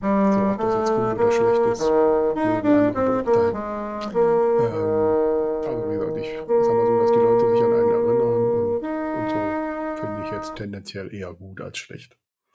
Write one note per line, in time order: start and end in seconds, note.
0.02 0.57 G3
0.57 1.16 A3
1.16 1.75 A#3
1.78 2.34 D#3
2.34 2.63 D#4
2.63 2.92 D4
2.94 3.23 C4
3.25 3.52 A#3
3.52 4.11 G#3
4.13 4.70 A#3
4.70 6.47 D#3
6.47 8.80 A#3
8.80 10.57 D#4